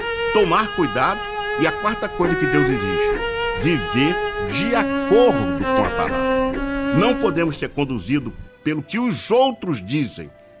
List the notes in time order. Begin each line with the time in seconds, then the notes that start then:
0.00 A#4
0.43 G#4
2.27 F#4
2.70 G#4
3.16 A#4
3.61 G#4
4.50 C#4
5.62 C4
5.85 A#3
6.08 C4
6.55 C#4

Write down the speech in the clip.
tomar cuidado e a quarta coisa que Deus exige: viver de acordo com a palavra. Não podemos ser conduzidos pelo que os outros dizem.